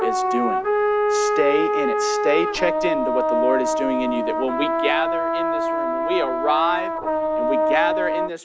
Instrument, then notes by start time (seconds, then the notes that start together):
trombone
0.00 F#4
0.64 G#4
2.57 D#4
4.47 E4
7.04 D#4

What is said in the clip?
is doing. Stay in it. Stay checked into what the Lord is doing in you. That when we gather in this room, when we arrive and we gather in this